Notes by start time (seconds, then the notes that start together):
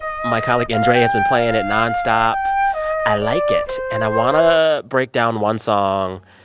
0.00 D#5
0.72 F5
0.93 G5
1.37 F5
2.30 G5
2.73 D#5
3.20 D5
3.67 C5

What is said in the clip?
My colleague Andre has been playing it nonstop. I like it. And I want to break down one song